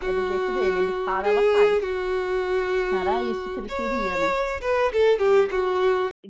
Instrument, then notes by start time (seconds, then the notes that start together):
violin
0.01 F#4
1.23 G#4
1.82 F#4
3.68 C#5
4.61 B4
4.92 A4
5.18 G4
5.51 F#4